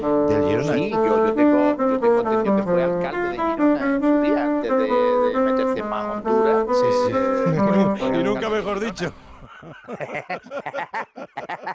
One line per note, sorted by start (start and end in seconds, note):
0.00 0.89 D3
0.90 1.34 A3
1.34 1.77 D4
1.77 1.99 C4
2.00 2.23 A#3
2.23 2.44 A3
2.44 2.65 G3
2.65 3.09 F3
3.12 3.34 F4
3.37 3.58 E4
3.58 3.78 D4
3.78 4.00 C#4
4.00 4.66 D4
4.68 4.87 C4
4.87 5.32 B3
5.32 5.77 C4
5.77 6.22 G#3
6.24 6.66 A3
6.66 7.10 B3
7.11 7.55 C4
7.56 7.98 G3
7.98 8.42 C3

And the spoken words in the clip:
del Girona. Sí, yo, yo tengo, yo tengo entendido que fue alcalde de Girona en su día, antes de, de meterse más Honduras. Sí, sí. eh, Y nunca mejor dicho.